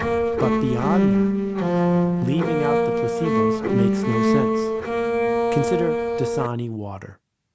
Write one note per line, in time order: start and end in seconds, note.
0.00 0.38 A#3
0.41 0.80 A3
0.80 1.60 G3
1.60 2.41 F3
2.44 3.24 A#3
3.24 3.64 A3
3.67 4.02 G3
4.02 4.84 A3
4.84 6.46 A#3